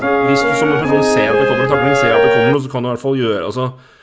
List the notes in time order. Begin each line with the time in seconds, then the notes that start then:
0.00 C#4 G#4 F5
0.41 A#3 A#4
0.64 F#5
0.82 C4 D#4 G#4 G#5
1.26 G#3 G#4 C5
1.70 C#4 C#5 F5
2.12 A#3 A#4 G5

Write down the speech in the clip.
Hvis du som en person ser at det kommer en takling, ser at det kommer noe, så kan du i hvert fall gjøre Altså,